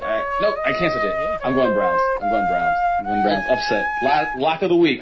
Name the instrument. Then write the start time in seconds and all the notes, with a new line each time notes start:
flute
0.00 C#5
0.55 D#5
1.39 C#5
1.63 C5
2.20 F5
3.03 F#5
3.28 G#5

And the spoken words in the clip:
I, nope, I can't switch it. Yeah, can. I'm going Browns. I'm going Browns. I'm going Browns. Upset. Lock, lock of the week.